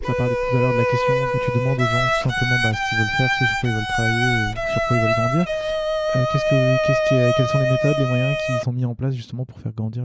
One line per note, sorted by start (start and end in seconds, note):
0.03 1.78 B4
1.78 2.23 E5
2.29 2.72 F#5
2.72 3.63 G5
3.64 4.55 F#5
4.55 5.45 E5
5.45 8.63 D#5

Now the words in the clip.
Tu as parlé tout à l'heure de la question où tu demandes aux gens tout simplement bah, ce qu'ils veulent faire, ce sur quoi ils veulent travailler, ou sur quoi ils veulent grandir. quelles sont les méthodes, les moyens qui sont mis en place justement pour faire grandir